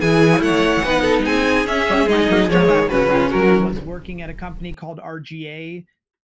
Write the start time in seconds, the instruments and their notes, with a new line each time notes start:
0.00 cello E3, viola E4, violin G#4 G#5
0.39 cello A3, violin C#5 F#5
0.84 cello B3, viola D#4, violin B4
1.01 violin A4
1.24 cello C4, violin G#4 G#5
1.65 cello C#4, viola C#4, violin E5
2.06 cello G#3, viola D#4, violin D#5
2.29 cello F#3
2.49 cello F3, viola G#3, violin C#5
2.67 cello D#3
2.89 cello C#3, viola C#4, violin F#4 B4
3.11 violin F4
3.30 cello F#3, violin F#4 A#4